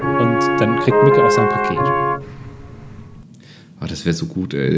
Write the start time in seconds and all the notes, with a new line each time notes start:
0.00 C#3 C#4 F4 C#5
0.86 G#3 D#4 G#4 C5
1.10 F4
1.35 F#4
1.75 C#3 F4 C#5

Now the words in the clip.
und dann kriegt Micke auch sein Paket. Oh, das wäre so gut, ey.